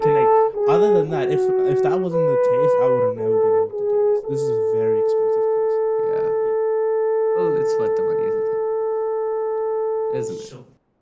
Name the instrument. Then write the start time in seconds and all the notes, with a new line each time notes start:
horn
0.00 A4
0.53 G#4
1.08 F#4
2.10 B4
3.16 A4
3.69 G#4
4.23 A4